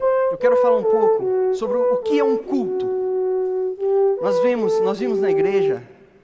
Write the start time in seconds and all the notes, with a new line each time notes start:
0.00 C5
0.40 B4
0.81 A4
1.19 F#4
1.63 B4
2.02 A4
2.46 F#4
3.77 G4
4.17 B4
4.55 A4
4.96 G4